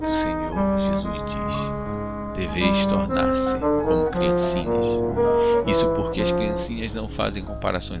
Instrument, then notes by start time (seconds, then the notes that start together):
bassoon
0.00 D#4
0.55 G3
1.02 G#3
2.59 G3
3.08 C4
3.60 D3
3.83 D#3
4.13 F3
4.63 A#2
5.15 A#3
5.63 E3
6.16 F3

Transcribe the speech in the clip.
que o Senhor Jesus diz: deveis tornar-se como criancinhas. Isso porque as criancinhas não fazem comparações